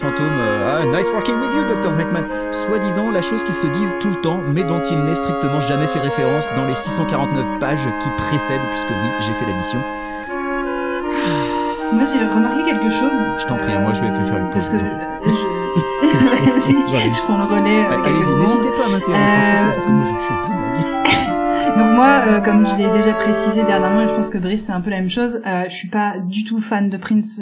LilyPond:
<<
  \new Staff \with { instrumentName = "flute" } { \time 4/4 \tempo 4 = 79 cis''2. c''4 | cis''2 f''2~ | f''4 ais''4 gis''2~ | gis''2~ gis''8 ais''4 g''8~ |
g''1 | ais''2 a''2 | ais''4 c'''8 ais''8 a''4. g''8 | f''4 e''8 f''16 g''16 e''4 d''4 | }
  \new Staff \with { instrumentName = "oboe" } { \time 4/4 gis'4 ais'2 gis'4~ | gis'2 cis''2~ | cis''2 c''2~ | c''4. cis''8 b'8 ais'4.~ |
ais'1 | c''2. d''4~ | d''4 c''4. d''8 e''4~ | e''8 d''4 cis''16 b'16 cis''4 a'4 | }
  \new Staff \with { instrumentName = "clarinet" } { \time 4/4 f'2 dis'2 | f'2 gis'2 | ais'4 dis'2.~ | dis'4. f'2 dis'8~ |
dis'1 | g'2 f'2~ | f'4 g'4 f'4 e'4 | f'8 a'8 ais'8 e'8 a'8 g'8 fis'4 | }
  \new Staff \with { instrumentName = "bassoon" } { \time 4/4 cis'8 c'8 ais8 gis8 g4 gis4 | cis2 cis'4. c'8 | ais8 gis8 g4 gis2~ | gis4. cis'4 d'4 dis'8~ |
dis'1~ | dis'4 e'4 f'8 e'8 d'8 c'8 | ais4 e'4 f'4 cis'4 | d'4 g4 a4 d4 | }
>>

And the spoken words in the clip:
Fantôme ah nice working with you Dr. Vetman soi-disant la chose qu'ils se disent tout le temps mais dont il n'est strictement jamais fait référence dans les 649 pages qui précèdent puisque oui j'ai fait l'addition Moi, j'ai remarqué quelque chose. Je t'en prie, hein, moi, je vais faire une pause, Parce que j'en je... Je prends le relais. euh, quelques allez-y n'hésitez pas à m'interrompre Euh, franchement parce que moi je suis au bout de ma vie Donc moi, euh, comme je l'ai déjà précisé dernièrement, et je pense que Brice c'est un peu la même chose, euh, je suis pas du tout fan de Prince.